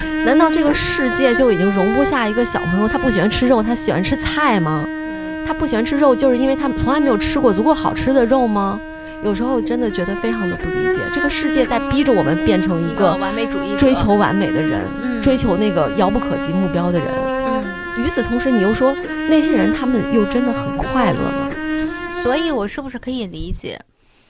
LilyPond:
\new Staff \with { instrumentName = "cello" } { \time 4/4 \tempo 4 = 85 dis'4 f'4 g'4 f'4~ | f'4 dis'2.~ | dis'1~ | dis'2 f'4 fis'8 f'8 |
dis'8 cis'8 dis'4 cis'2 | dis'4 cis'2. | c'4 f'2 dis'4 | cis'4. c'8 cis'8 dis'8 f'4 | }